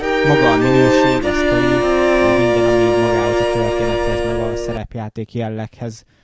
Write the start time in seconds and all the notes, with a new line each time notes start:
0.00 D#4 G4 A#4 G5
0.60 C5 A5
1.20 D4 F4 D5 A#5
1.81 C4
2.40 A#3